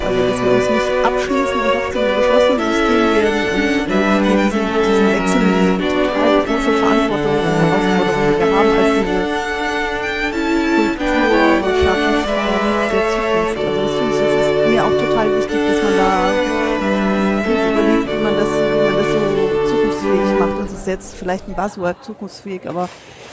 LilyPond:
<<
  \new Staff \with { instrumentName = "violin" } { \time 4/4 \tempo 4 = 93 d''2 cis''4 d''4 | e''4 fis''4 e''8 fis''16 g''16 e''4~ | e''4 d''4 e''4 fis''4~ | fis''4 e''4 fis''4. g''8 |
a''4 g''4 fis''4 e''4~ | e''4 d''2. | fis''2 e''2 | d''2 a'4 b'4 | }
  \new Staff \with { instrumentName = "violin" } { \time 4/4 b'2 cis''4 b'4 | a'2 b'4 a'4 | ais'4 fis'8 d'8 a'2~ | a'1~ |
a'4 b'8 cis''8 d''2 | cis''4 a'2 fis'4 | a'4 b'2 a'8 e'8 | fis'2. g'4 | }
  \new Staff \with { instrumentName = "viola" } { \time 4/4 fis'1 | e'4 d'8 cis'8 d'4 cis'4~ | cis'4 d'8 g'8 cis'4 d'4~ | d'4 cis'4 d'2 |
e'4 d'8 e'8 fis'8 d'8 b'4 | a'4 fis'2. | d'2. cis'4 | a2 d'2 | }
  \new Staff \with { instrumentName = "cello" } { \time 4/4 b,4 b4 ais4 b4 | cis'4 d'4 g4 a8 g8 | fis4 b4 a4 d8 e8 | fis8 d8 a4 d'2 |
cis'4 b4 a4 gis4 | a4 d2. | d'8 cis'8 b8 a8 g4 a4 | d2. g4 | }
>>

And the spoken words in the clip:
Also dass wir uns nicht abschließen und doch zu einem geschlossenen System werden und äh, wie wir diesen, diesen Wechsel und diese total große Verantwortung und Herausforderung, die wir haben als diese Kulturschaffensform der Zukunft. Also das finde ich, das ist mir auch total wichtig, dass man da gut, gut überlegt, wie man das, wie man das so zukunftsfähig macht. Also es ist jetzt vielleicht ein Buzzword zukunftsfähig, aber